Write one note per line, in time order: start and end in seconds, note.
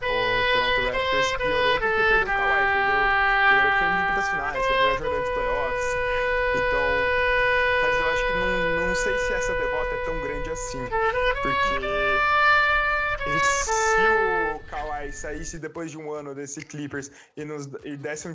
0.01 0.92 B4
0.92 1.37 C5
1.39 1.80 B4
1.80 2.25 A4
2.26 4.53 G4
4.53 4.99 C5
5.02 10.90 B4
10.90 11.13 A4
11.13 11.34 B4
11.34 11.80 C#5
11.81 13.18 D5
13.19 13.64 C#5
13.67 14.57 A4